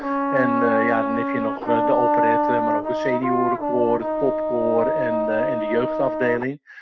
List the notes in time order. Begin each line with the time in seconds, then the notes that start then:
0.00 C#4
1.65 D4
2.83 D#4
3.22 F4
3.59 D4
3.99 D#4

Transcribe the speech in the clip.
En uh, ja, dan heb je nog uh, de operette, maar ook het seniorenkoor, het popkoor en, uh, en de jeugdafdeling.